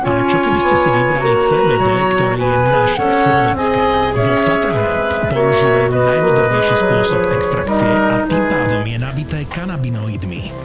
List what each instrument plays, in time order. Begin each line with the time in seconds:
0.00 bassoon C#4, clarinet F4, oboe C#5, flute G#5
0.62 bassoon B3
1.16 bassoon A#3, clarinet F#4, flute A#5
1.50 oboe B4
1.79 bassoon F#3, oboe C#5
2.37 bassoon B3, oboe B4, flute G#5
2.69 clarinet G#4
2.95 bassoon C#4, clarinet A4, oboe C#5, flute F#5
3.53 bassoon C4, clarinet G#4, oboe D#5, flute G#5
4.14 bassoon C#4, oboe C#5, flute E5
4.74 bassoon G#3, oboe B4
5.33 bassoon A#3, clarinet F#4, oboe C#5
5.90 bassoon B3, oboe B4, flute D#5
6.21 bassoon A#3
6.49 bassoon G#3, clarinet G#4
6.79 bassoon F#3
7.08 bassoon F3, flute C#5
7.64 bassoon G3, clarinet D#4, oboe A#4, flute D#5
8.28 bassoon G#3, oboe G#4, flute B4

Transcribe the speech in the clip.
Ale čo keby ste si vybrali CBD, ktoré je naše, slovenské? Vo Fatra Hemp používajú najmodernejší spôsob extrakcie a tým pádom je nabité kanabinoidmi.